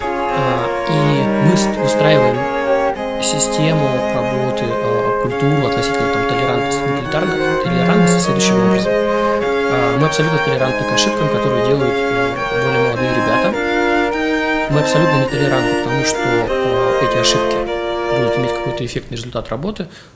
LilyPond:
<<
  \new Staff \with { instrumentName = "violin" } { \time 4/4 \tempo 4 = 102 cis''2. c''4 | cis''4 dis''2.~ | dis''4 f''2. | fis''4 f''4 dis''2 |
f''4 g''4 gis''4 dis''4 | f''4 g''4 gis''4 f''4 | g''4 a''4 ais''4 g''8 f''8 | dis''2 d''2 | }
  \new Staff \with { instrumentName = "flute" } { \time 4/4 gis'4 ais'2 gis'4~ | gis'8 g'8 gis'2. | c''4 cis''2.~ | cis''8 c''8 cis''2 c''4 |
cis''2 c''2 | cis''2 c''4 ais'4~ | ais'4 c''4 ais'2 | c''2 ais'2 | }
  \new Staff \with { instrumentName = "horn" } { \time 4/4 f'2 dis'2 | cis'4 c'2. | gis'1 | fis'4 gis'4 ais'4 gis'4~ |
gis'4 ais'4 dis'4 gis'4~ | gis'4 ais'4 dis'4 f'4 | dis'2 f'4 dis'8 f'8 | g'4 f'2. | }
  \new Staff \with { instrumentName = "cello" } { \time 4/4 cis'8 c'8 ais8 gis8 g4 gis4 | ais4 gis2.~ | gis4 cis'2 cis4 | dis4 f4 fis4 gis4 |
cis'4 ais4 gis2 | cis'4 ais4 c'4 d'4 | dis'4 c'4 d'4 dis'8 d'8 | c'8 ais8 a4 ais2 | }
>>